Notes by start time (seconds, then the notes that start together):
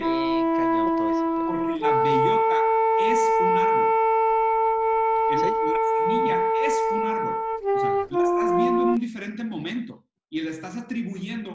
0.00 E4
1.80 A4
7.60 G4
8.08 F4